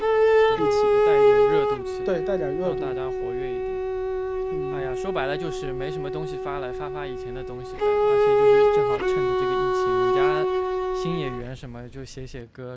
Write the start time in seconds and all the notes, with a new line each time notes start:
0.00 A4
0.58 G#4
1.77 F#4
7.79 G#4
9.00 F#4